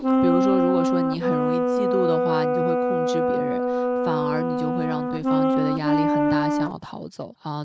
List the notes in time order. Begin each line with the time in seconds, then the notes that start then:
0.00 C4
1.17 B3
5.20 C4
5.81 D4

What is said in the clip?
比如说，如果说你很容易嫉妒的话，你就会控制别人。反而你就会让对方觉得压力很大，想要逃走啊。